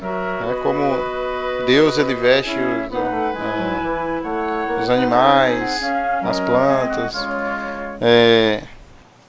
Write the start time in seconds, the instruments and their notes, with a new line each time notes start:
0.00 bassoon F#3, clarinet F#4, oboe A#4, flute E5
0.42 bassoon B3, oboe B4, flute D#5
2.42 bassoon C#4, clarinet E4, oboe G#4, flute E5
2.89 bassoon B3, clarinet D#4, oboe B4, flute F#5
3.10 bassoon A3
3.32 bassoon G#3, clarinet E4, flute G#5
3.57 bassoon F#3
3.82 bassoon E3
4.22 bassoon A3, oboe C#5, flute F#5
4.67 bassoon A#3
4.86 bassoon B3, clarinet D#4, oboe B4
5.11 bassoon C4, oboe A4
5.33 oboe G#4, flute G#5
5.58 flute F#5
5.78 clarinet C#4, bassoon C#4, flute F5
6.21 bassoon F#3, oboe A#4, flute D#5
6.64 bassoon G#3, clarinet C4, oboe G#4
6.89 oboe F#4
7.12 bassoon C#3, clarinet G#3, oboe F4, flute C#5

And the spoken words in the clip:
né? Como Deus ele veste os, a- a- os animais, as plantas, é,